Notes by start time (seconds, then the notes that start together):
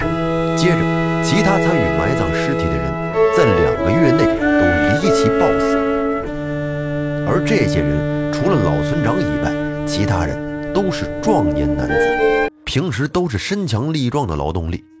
0.00 E3 G#4 B4 E5
3.13 A3 A4 C#5
3.43 B3
3.75 C#4 E4 A4
4.38 D4 F#5
4.97 A3 C#4 E5
6.24 D3 D4 F#5
11.24 D4
11.88 A#3 A#4 G5
12.17 A3 C5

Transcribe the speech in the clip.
接着，其他参与埋葬尸体的人在两个月内都离奇暴死。而这些人除了老村长以外，其他人都是壮年男子，平时都是身强力壮的劳动力，